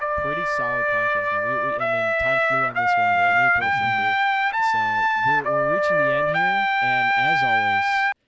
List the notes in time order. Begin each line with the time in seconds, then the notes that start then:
0.00 D5
1.79 E5
2.75 F5
3.61 G5
4.52 A5
5.44 D5
6.33 G5